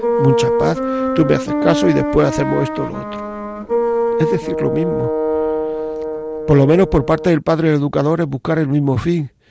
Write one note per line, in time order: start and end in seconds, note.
0.00 0.73 A#3
0.73 1.45 C4
1.45 2.18 D4
2.20 2.91 D#4
2.91 3.65 G#3
3.68 4.40 A#3
4.40 7.31 D#3